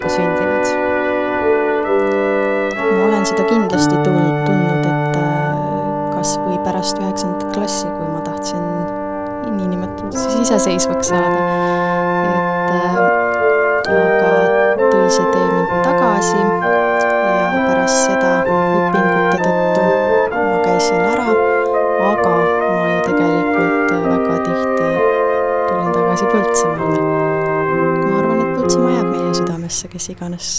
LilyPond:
<<
  \new Staff \with { instrumentName = "trumpet" } { \time 4/4 \tempo 4 = 65 b'2 e''2 | fis''2 g''2~ | g''1 | a''2 f''4 g''4 |
a''2 g''2 | a''8 g''8 a''4 f''4. dis''8 | d''8 dis''8 f''4 dis''2 | d''4 c''2 gis'4 | }
  \new Staff \with { instrumentName = "horn" } { \time 4/4 fis'2 b'4 a'4~ | a'2 ais'2~ | ais'2. c''4~ | c''2 d''4 dis''8 d''8 |
c''8 ais'8 c''8 a'8 d''4 c''4~ | c''8 ais'8 c''4 ais'4 c''4 | ais'2~ ais'8 c''4. | ais'4 g'2 f'4 | }
  \new Staff \with { instrumentName = "trombone" } { \time 4/4 d'2. cis'4 | d'1~ | d'2. e'4 | f'2. ais4 |
c'4 f'2 e'4 | f'4 dis'4 d'4 f'4~ | f'4. g'4. f'4~ | f'4 dis'4 c'2 | }
  \new Staff \with { instrumentName = "tuba" } { \time 4/4 b4. a8 g4 a4 | d2 g2~ | g2. c'4 | f2 ais8 a8 g4 |
a4 f4 ais4 c'4 | f4. g16 a16 ais4 a4 | ais4 d'4 c'4 a4 | ais4 dis4 e4 f4 | }
>>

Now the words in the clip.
ka sündinud? ma olen seda kindlasti tul-, tundnud, et äh, kas või pärast üheksandat klassi, kui ma tahtsin niinimetatud siis iseseisvaks saada. et äh, aga tõi see tee mind tagasi ja pärast seda õpingute tõttu ma käisin ära, aga ma ju tegelikult äh, väga tihti tulin tagasi Põltsamaale. ma arvan, et Põltsamaa jääb meie südamesse, kes iganes